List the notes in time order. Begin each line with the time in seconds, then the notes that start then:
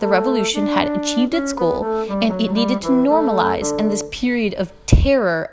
0.00 A3
0.53 D4
1.30 C#4
1.56 B3
1.80 A3
2.07 G3
2.27 F#3
2.54 G3
2.82 E3
3.08 A3
3.57 D3